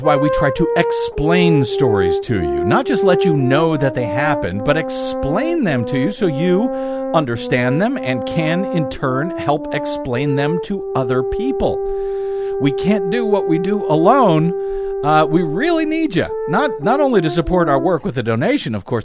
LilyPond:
\new Staff \with { instrumentName = "horn" } { \time 4/4 \tempo 4 = 107 c''4 ais'4 gis'4 g'4 | f'4 g'4 f'8 dis'8 d'4 | c'2 b4 c'4~ | c'4 b4 c'2 |
e'4 d'4 a'4 g'4~ | g'1~ | g'1~ | g'4 a'4 g'8 f'8 e'4 | }